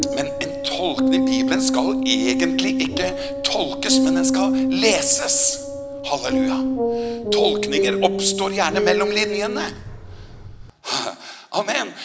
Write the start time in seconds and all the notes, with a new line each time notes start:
0.00 C#4
0.95 C4
2.91 C#4
3.87 C4
4.83 C#4
6.29 C4
6.76 A#3
7.24 G#3
7.72 G3
8.71 G#3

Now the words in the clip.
men en tolkning i Bibelen skal egentlig ikke tolkes, men den skal leses. Halleluja. Halleluja. Tolkninger oppstår gjerne mellom linjene. Amen.